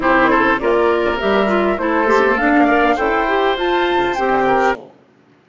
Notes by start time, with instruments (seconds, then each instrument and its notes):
0.00 bassoon C4, clarinet E4, oboe G4, flute C5
0.30 oboe A4
0.59 bassoon A#3, clarinet F4, oboe A#4, flute D5
1.19 bassoon G3, clarinet G4, flute E5
1.47 clarinet F4
1.77 bassoon A3, clarinet E4, oboe A4, flute C5
2.06 clarinet G4
2.37 clarinet D4, bassoon D4, flute F5
2.64 clarinet A#4, oboe D5
2.95 bassoon E4, clarinet A4, oboe C5, flute G5
3.27 clarinet G4
3.56 bassoon F4, clarinet F4, flute A5
4.14 bassoon C4, clarinet G4, flute G5
4.46 oboe A#4